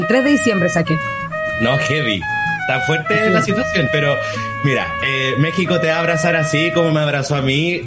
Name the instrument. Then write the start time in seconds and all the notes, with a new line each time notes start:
trumpet
0.00 D#5
0.85 C#5
1.30 D#5
2.20 G#5
2.58 F#5
3.04 E5
3.49 D#5
4.34 C#5
5.65 D#5